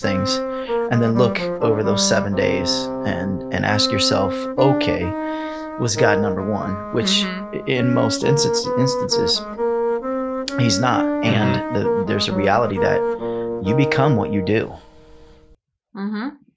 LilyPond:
\new Staff \with { instrumentName = "bassoon" } { \time 4/4 \tempo 4 = 132 c'4. ais8 gis8 g8 f8 d8 | g4 c2. | c'2 d'4 dis'4~ | dis'4 dis4 gis2~ |
gis4 cis'4 ais4 b4 | ais8 gis8 ais4 c'4 cis'4 | d'4 dis'4 ais8 gis8 fis8 gis8 | ais4 ais,4 dis2 | }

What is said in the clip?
things and then look over those seven days and and ask yourself okay was god number one which Mhm. in most instances instances he's not. And the, there's a reality that you become what you do. Hmm